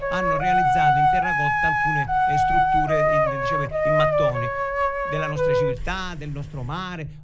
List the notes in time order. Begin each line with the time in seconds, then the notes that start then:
0.00 C#5
0.39 F#5
1.22 G#5
2.06 F#5
2.87 D#5
3.26 C#5
3.71 D#5
4.11 D5
4.33 C#5
5.35 B4